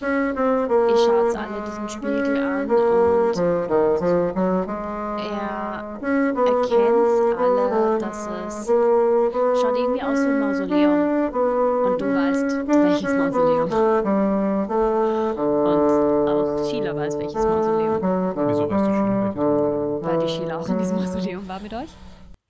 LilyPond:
\new Staff \with { instrumentName = "bassoon" } { \time 4/4 \tempo 4 = 90 cis'8 c'8 ais4 gis4 cis'4 | ais4 f8 dis8 f8 fis8 gis4~ | gis4 cis'8 b8 ais4 b8 a8 | gis4 ais4 b4 cis'4 |
d'4 b4 cis'4 d'8 cis'8 | b8 a8 g4 a4 d4~ | d2 a4 fis8 d8 | g4 d4 e4 fis4 | }